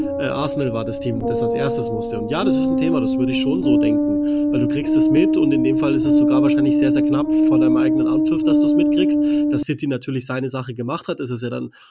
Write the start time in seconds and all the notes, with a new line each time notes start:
0.00 C#4
1.21 A#3
2.41 C4
3.62 D4
4.83 D#4
6.03 D4
7.22 D#4
8.42 D4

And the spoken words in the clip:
äh, Arsenal war das Team, das als erstes musste. Und ja, das ist ein Thema, das würde ich schon so denken, weil du kriegst es mit und in dem Fall ist es sogar wahrscheinlich sehr, sehr knapp vor deinem eigenen Anpfiff, dass du es mitkriegst. Dass City natürlich seine Sache gemacht hat, ist es ja dann